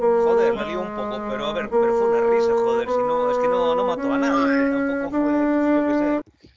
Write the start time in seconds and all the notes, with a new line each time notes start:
0.00 A#3
0.54 G#3
1.70 A#3
2.85 B3
3.96 C#4
5.11 D4